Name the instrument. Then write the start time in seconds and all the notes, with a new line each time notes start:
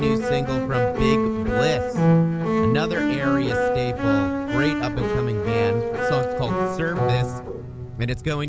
double bass
0.00 A3
0.20 B3
0.45 C4
0.70 B3
0.97 A3
1.47 B3
1.95 E3
2.44 A3
2.95 D4
3.20 C#4
3.49 B3
3.97 C#4
4.47 D4
5.00 G#3
5.45 A#3
5.97 B3
6.47 F#3
6.97 B2